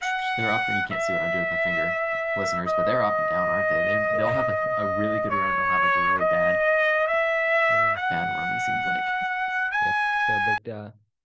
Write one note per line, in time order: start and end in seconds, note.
0.01 0.89 F#5
0.89 2.65 E5
2.65 5.29 D#5
5.29 6.18 C#5
6.19 7.07 D#5
7.07 7.95 E5
7.96 9.71 F#5
9.71 10.58 G#5